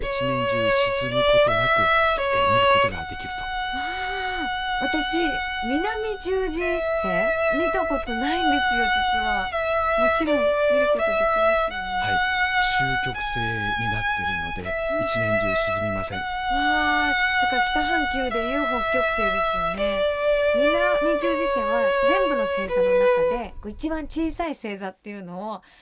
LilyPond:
\new Staff \with { instrumentName = "violin" } { \time 4/4 \tempo 4 = 82 cis''4. d''8 e''4 cis''4 | fis''1~ | fis''4 e''2 fis''4~ | fis''4 e''4 d''4 e''4 |
fis''2 gis''2 | e''2 fis''2~ | fis''4 e''2 d''4~ | d''4 cis''2 b'4 | }